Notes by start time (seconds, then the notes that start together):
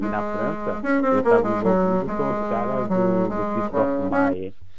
0.01 G#3
0.83 C#4
1.02 C4
1.24 A#3
1.43 G#3
1.63 F#3
2.07 G#3
2.88 F#3
3.28 G#3
3.71 C#3
4.10 C#4